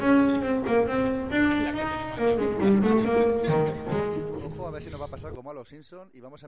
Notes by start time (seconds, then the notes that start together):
0.00 C#4
0.41 C4
0.66 A#3
0.87 C4
1.30 D4
1.74 D#4
2.17 A#3
2.37 G#3
2.60 G3
2.82 A3
3.04 A#3
3.47 D#3
3.90 G#3